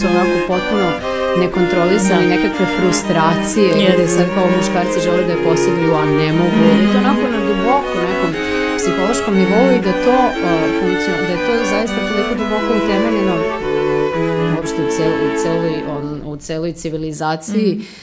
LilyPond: <<
  \new Staff \with { instrumentName = "violin" } { \time 4/4 \tempo 4 = 119 gis''4 g''8 f''8 dis''4 f''4 | g''4 f''4 dis''4 c''4 | cis''4. c''4 ais'4.~ | ais'8 dis''2 cis''4 dis''8 |
e''8 fis''4 e''4 fis''4 g''8~ | g''4. fis''4 g''4 fis''8~ | fis''8 e''4 d''8 cis''4 b'4~ | b'4 a'2. | }
  \new Staff \with { instrumentName = "violin" } { \time 4/4 c''4 d''4 c''4 ais'4~ | ais'2. gis'4~ | gis'8 ais'4. gis'4. g'8~ | g'8 ais'4 gis'4. fis'4~ |
fis'8 gis'2 a'4 b'8~ | b'8 a'2 b'8 cis''8 d''8~ | d''8 b'2 a'4. | gis'4 e'2. | }
  \new Staff \with { instrumentName = "viola" } { \time 4/4 f'4 d'4 g'4 f'4 | dis'4 d'4 dis'2 | f'8 dis'2 f'4 dis'8~ | dis'4 cis'8 b4 cis'4 b8 |
cis'8 dis'4 cis'2 d'8~ | d'8 e'4 d'2 b8~ | b4 e'4. fis'16 g'16 fis'4 | e'8 d'8 cis'2. | }
  \new Staff \with { instrumentName = "cello" } { \time 4/4 f'8 dis'8 b4 c'4 d'4 | dis'4 ais8 gis8 g4 gis4 | f8 g4 gis4 cis4 dis8~ | dis8 g4 gis4 ais4 b8~ |
b8 c'4 cis'4 fis4 b8~ | b8 cis'4 d'4 b4 g8 | a8 gis4. a4 d4 | e4 a2. | }
>>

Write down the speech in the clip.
su onako potpuno nekontrolisani, da. nekakve frustracije, yes. gde sad kao muškarci žele da je posjeduju, a ne mogu, mm -hmm. da je to mhm. onako na duboko nekom psihološkom nivou i da to uh, funkcion, da je to zaista toliko duboko utemeljeno uopšte u, cel, u, celoj, on, u celoj civilizaciji, mm.